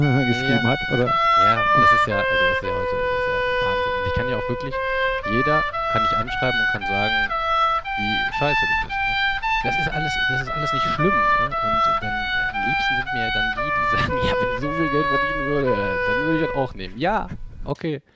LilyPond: \new Staff \with { instrumentName = "oboe" } { \time 4/4 \tempo 4 = 115 fis''2 e''4 d''4 | c''4 b'2.~ | b'4 c''4 d''4 e''4 | fis''4 g''4 e''4 g''4 |
a''4 g''4 a''8 g''8 fis''4 | e''4 d''4 e''4 fis''4 | g''4 fis''4 d''4 b'4 | cis''2 b'2 | }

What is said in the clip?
geschrieben Ja. hat? Oder? Ja, Und- das ist ja, also das ist ja heute, das ist ja Wahnsinn. Und ich kann ja auch wirklich, jeder kann dich anschreiben und kann sagen, wie scheiße du bist. Ne? Das ist alles, das ist alles nicht schlimm. Ne? Und dann äh, am liebsten sind mir dann die, die sagen, ja, wenn ich so viel Geld verdienen würde, dann würde ich das auch nehmen. Ja, okay.